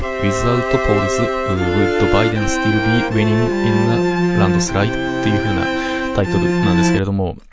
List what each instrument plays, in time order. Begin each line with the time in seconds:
0.00 cello C4, viola G4, violin C5 E5
1.56 cello D4, viola F4, violin A4 F5
2.33 cello C4, viola E4, violin C5 G5
2.73 cello A#3
3.10 cello A3, viola F4, violin A5
3.50 cello G3
3.89 cello F3
4.65 cello C3, viola E4, violin G5
5.46 cello C4
6.23 cello F3, viola F4, violin A5
6.63 viola E4